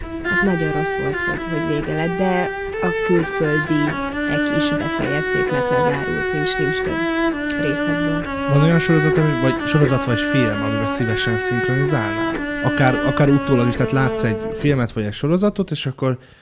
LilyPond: \new Staff \with { instrumentName = "cello" } { \time 4/4 \tempo 4 = 131 e'8 f'8 g'4. f'8 e'4 | g'2 a'4 g'8 f'8 | e'8 cis'8 d'4. e'8 fis'4 | b4 fis'2 e'4 |
d'2 cis'4 fis'4 | e'4 d'8 cis'8 d'4 cis'4 | fis'2 e'4 d'4~ | d'4 cis'4 a2 | }